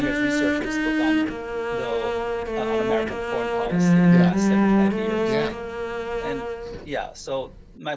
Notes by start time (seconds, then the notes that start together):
0.00 D4
0.64 D#4
1.29 A#3
2.46 A3
3.08 A#3
3.71 F3
4.32 G3
4.91 A3
5.50 A#3